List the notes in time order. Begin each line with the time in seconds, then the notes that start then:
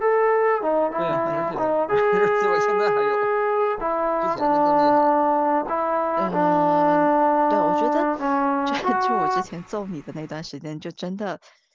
0.00 A4
0.62 D#4
0.91 E4
1.58 D#4
1.88 G#4
3.80 E4
4.38 D4
5.68 E4
6.32 D4
8.18 C#4
8.83 F#4